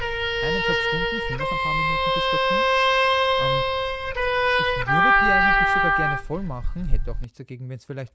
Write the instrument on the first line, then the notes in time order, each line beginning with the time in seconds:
oboe
0.00 A#4
1.39 C5
4.15 B4
4.87 G4